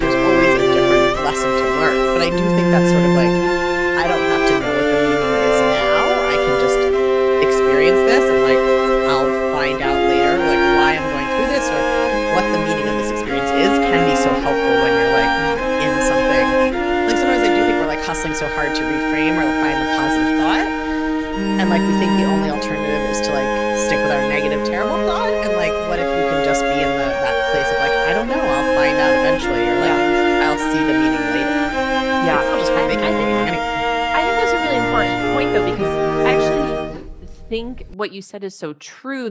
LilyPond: <<
  \new Staff \with { instrumentName = "violin" } { \time 4/4 \tempo 4 = 52 c''8 d''8 e''4 a''4. g''8 | f''2 e''2~ | e''8 f''8 g''8 gis''2 f''8~ | f''8 g''4 gis''4 f''4 g''8~ |
g''2~ g''8 ais''4 gis''8~ | gis''4. dis''4 f''4 g''8~ | g''8 gis''4 f''4 g''4.~ | g''8 f''2~ f''8 dis''4 | }
  \new Staff \with { instrumentName = "violin" } { \time 4/4 g'4 c''2. | d''2 c''2~ | c''8 gis'8 ais'8 c''2 gis'8~ | gis'8 ais'4 c''4 ais'4.~ |
ais'2.~ ais'8 c''8~ | c''2~ c''8 cis''4.~ | cis''8 c''4 ais'2 c''8~ | c''4 ais'4. gis'8 g'4 | }
  \new Staff \with { instrumentName = "viola" } { \time 4/4 e'8 f'8 g'4 f'4. g'8 | a'4 g'2.~ | g'8 f'4 dis'2 cis'8~ | cis'4. dis'4 f'4 dis'8~ |
dis'1~ | dis'4. gis'2 ais'8~ | ais'8 dis'4 f'4 dis'4.~ | dis'2 d'4 ais4 | }
  \new Staff \with { instrumentName = "cello" } { \time 4/4 c4 c'4 f4 f'8 e'8 | d'8 c'8 b4 c'2~ | c'8 cis'4 c'8 ais8 gis4 cis'8 | c'8 ais4 c'4 d'4 dis'8~ |
dis'2~ dis'8 g4 gis8~ | gis2~ gis8 cis'4 ais8~ | ais8 c'4 d'4 dis'8 d'8 c'8 | ais8 gis8 ais4 ais,4 dis4 | }
>>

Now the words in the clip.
There's always a different lesson to learn. But I do think that's sort of like I don't have to know what the meaning is now. I can just experience this and like I'll find out later like why I'm going through this or what the meaning of this experience is can be so helpful when you're like mm-hmm. in something. Like sometimes I do think we're like hustling so hard to reframe or find the positive thought. And like we think the only alternative is to like stick with our negative, terrible thought. And like, what if you can just be in the that place of like, I don't know, I'll find out eventually, or like yeah. I'll see the meaning later. Yeah. It's all just we're making up the meaning anyway. I think that's a really important point though, because actually think what you said is so true.